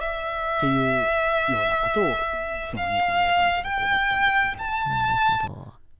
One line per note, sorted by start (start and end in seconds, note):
0.00 2.73 E5
2.76 3.63 F5
3.63 4.54 G5
4.58 5.48 A5